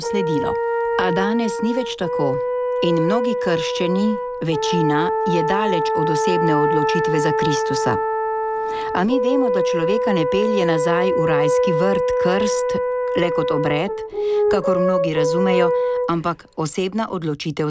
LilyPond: \new Staff \with { instrumentName = "horn" } { \time 4/4 \tempo 4 = 119 ais'1 | b'1~ | b'4 a'2.~ | a'1~ |
a'2 b'2~ | b'1~ | b'2.~ b'8 a'8 | gis'4 cis''4 b'2 | }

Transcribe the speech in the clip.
sledilo. A danes ni več tako in mnogi krščeni, večina je daleč od osebne odločitve za Kristusa. A mi vemo, da človeka ne pelje nazaj v rajski vrt krst le kot obred, kakor mnogi razumejo, ampak osebna odločitev